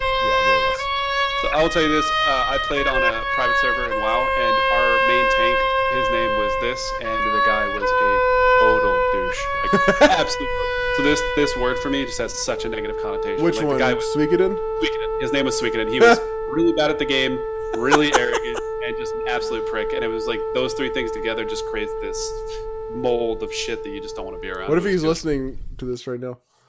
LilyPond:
\new Staff \with { instrumentName = "oboe" } { \time 4/4 \tempo 4 = 77 c''4 cis''4 dis''4. cis''16 c''16 | cis''4 c''2.~ | c''4 cis''4 b'2 | cis''4 b'2. |
a'1~ | a'1~ | a'1~ | a'1 | }